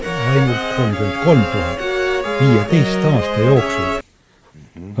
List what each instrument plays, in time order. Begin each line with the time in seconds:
0.00 cello A#3, viola A#4, violin C#5 F#5
0.45 cello C4, viola G#4, violin D#5
0.91 cello C#4, violin C#5 F5
1.32 cello C4
1.78 cello A#3, viola F#4, violin F#5
2.23 cello G#3, viola G#4, violin F5
2.68 cello F#3, viola A#4, violin D#5
3.12 cello G#3, viola G#4, violin C5
3.56 cello C#4, violin C#5 E5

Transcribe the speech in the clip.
ainult kolmkümmend kolm tuhat. viieteist aasta jooksul -hmm.